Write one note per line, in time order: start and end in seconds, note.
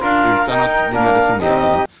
0.00 0.47 D4
0.00 0.47 F4
0.00 1.40 A#4
0.00 0.50 F5
0.47 0.93 D#4
0.47 0.92 D#4
0.47 0.94 G5
0.92 1.40 A#3
0.92 1.38 D4
0.92 1.40 F5
1.40 1.86 C4
1.40 1.86 D#4
1.40 1.86 G4
1.40 1.86 D#5